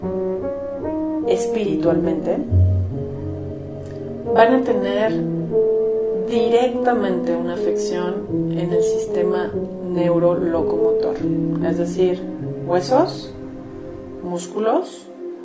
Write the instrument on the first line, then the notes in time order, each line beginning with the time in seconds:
tuba
0.02 F#3
0.41 C#4
0.83 D#4
1.23 A#3
1.64 D#3
1.87 F3
2.03 F#3
2.49 F#2
2.90 C#3
4.25 A#3
4.67 B3
5.06 E3
5.50 A3
6.32 A#3
6.72 B3
7.54 G#3
8.29 E3
8.69 A3
9.07 G#3
9.52 F#3
9.92 E3
10.34 F#3
10.56 G#3
10.76 A3
11.19 E3
11.60 F3
11.99 F#3
12.39 C#3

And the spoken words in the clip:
espiritualmente van a tener directamente una afección en el sistema neurolocomotor, es decir, huesos, músculos